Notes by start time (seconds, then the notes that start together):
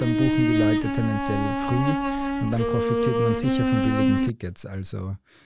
0.00 D#4
0.82 C#4
2.58 A#3
3.42 C4